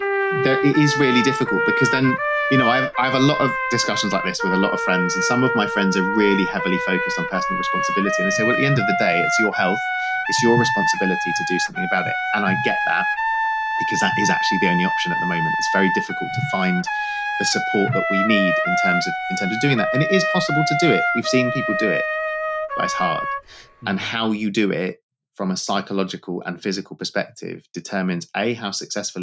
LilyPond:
\new Staff \with { instrumentName = "trumpet" } { \time 4/4 \tempo 4 = 82 g'4 a'4 ais'8. c''16 d''4 | c''2 ais'2~ | ais'4 b'4 cis''4 dis''4 | f''4 fis''4 a''4 gis''4 |
fis''4 gis''4 a''2~ | a''2 fis''4 gis''4 | fis''8 e''8 dis''8 f''8 fis''4 dis''4 | f''4 dis''2 cis''4 | }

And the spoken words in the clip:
there it is really difficult because then you know, I've, I have a lot of discussions like this with a lot of friends, and some of my friends are really heavily focused on personal responsibility. And they say, well, at the end of the day, it's your health, it's your responsibility to do something about it. And I get that because that is actually the only option at the moment. It's very difficult to find the support that we need in terms of in terms of doing that. And it is possible to do it. We've seen people do it, but it's hard. Mm-hmm. And how you do it from a psychological and physical perspective determines a how successful